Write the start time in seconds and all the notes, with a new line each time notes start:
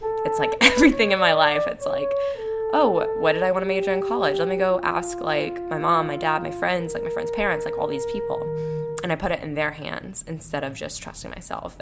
0.01 A4
0.59 B4
0.90 C#5
1.16 D5
1.78 C#5
2.35 A4
3.53 G4
4.69 F4
6.76 A#4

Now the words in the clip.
it's like everything in my life it's like oh, what did I want to major in college? Let me go ask like my mom, my dad, my friends, like my friends' parents, like all these people and I put it in their hands instead of just trusting myself.